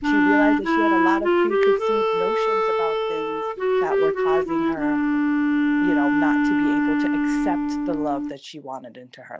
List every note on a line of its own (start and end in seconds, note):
0.02 0.61 D4
0.62 1.22 E4
1.22 1.49 F4
1.49 1.78 G4
1.78 3.56 A4
3.57 3.86 F#4
3.87 4.13 G4
4.13 4.43 F#4
4.45 4.74 E4
4.76 8.32 D4